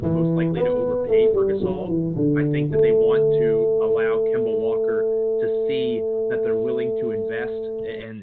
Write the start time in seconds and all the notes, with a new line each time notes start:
0.02 E3
0.56 B3
1.07 A3
1.33 G3
1.61 F#3
1.87 E3
2.16 D3
2.71 A3